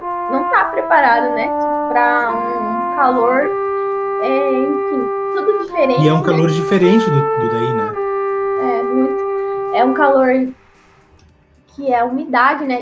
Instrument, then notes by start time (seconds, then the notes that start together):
trombone
0.00 F4
0.57 E4
1.11 D4
2.27 F4
3.41 G4
5.68 F4
6.23 G4
6.81 A4
7.93 G4